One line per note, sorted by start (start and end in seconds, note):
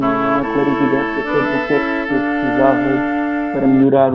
0.00 0.40 A2
0.00 0.40 A3
0.00 0.41 E4
0.00 1.24 C#5
0.41 1.25 A3
0.41 1.23 E4
0.41 3.84 A4
1.23 1.68 B3
1.23 1.64 D4
1.23 1.44 D5
1.44 2.06 E5
1.68 2.08 C#4
1.68 2.07 E4
2.07 3.84 D4
2.07 3.84 F5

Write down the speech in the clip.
uma clarividência sobre o que é que eu precisava para melhorar